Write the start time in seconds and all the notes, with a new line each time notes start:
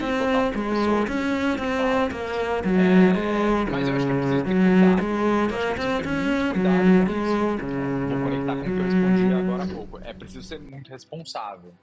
0.00 C4
0.54 G#3
1.07 C#4
1.58 C4
2.11 A#3
2.64 F#3
3.15 G#3
3.69 C#3
4.45 F#3
4.99 G#3
5.50 A#3
5.77 C4
6.04 C#4
6.54 F#3
7.06 G#3
7.60 C#3
8.64 F#3